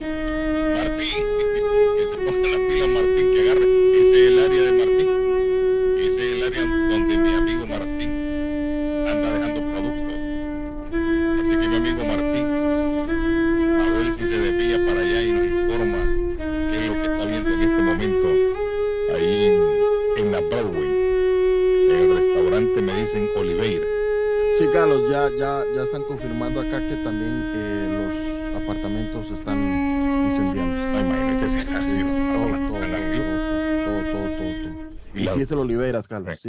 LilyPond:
\new Staff \with { instrumentName = "viola" } { \time 4/4 \tempo 4 = 55 dis'4 gis'4 fis'2~ | fis'2 e'4 d'4~ | d'2 e'4 d'4 | e'4 f'2 dis'4 |
e'8 fis'8 gis'2 fis'4~ | fis'4 gis'2. | dis'2. cis'4 | c'4 cis'4 dis'2 | }